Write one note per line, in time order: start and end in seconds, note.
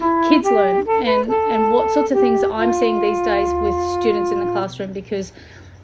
0.00 0.42 E4
0.42 0.84 G4
0.85 1.04 A4
1.04 1.25 B4
1.27 2.10 A4
2.10 2.52 G4
2.54 4.63 F4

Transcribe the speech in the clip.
kids learn and, and what sorts of things I'm seeing these days with students in the classroom because